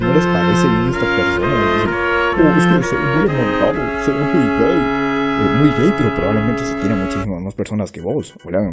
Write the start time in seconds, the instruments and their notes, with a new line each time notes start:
0.00 cello F3, clarinet F4, trumpet A4, oboe C5
0.92 cello C#4, trumpet A#4, oboe F5
1.41 cello A3, trumpet C5, oboe D#5
1.86 cello A#3, trumpet A#4, oboe C#5
2.32 cello F3, trumpet A4, oboe C5
2.80 cello A#3, trumpet A#4, oboe C#5
3.26 cello C4, clarinet D#4, trumpet G#4, oboe D#5
3.71 clarinet C#4, cello C#4, oboe E5
4.69 cello C#3
6.78 cello C#4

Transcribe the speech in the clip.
no les parece bien esta persona y dicen, oh, es que se ve muy amanerado, se ve muy gay. Eh, muy gay, pero probablemente se tiene muchísimas más personas que vos, o le hagan